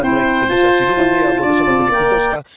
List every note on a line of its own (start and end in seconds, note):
0.00 0.48 C4
0.00 0.47 E4
0.00 1.41 C5
0.00 0.48 G5
0.48 0.95 F4
0.48 1.91 F4
0.48 1.90 A5
0.96 1.42 E4
1.41 1.66 D4
1.41 2.36 D5
1.66 1.89 C4
1.89 2.36 A#3
1.89 2.36 A#4
1.89 2.36 G5